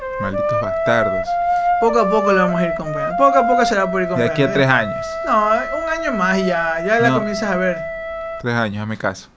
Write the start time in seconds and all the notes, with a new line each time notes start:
0.00 C5
0.32 D5
0.62 E5
1.25 F5
1.87 D5
2.47 E5
2.82 D#5
3.10 F5
3.75 E5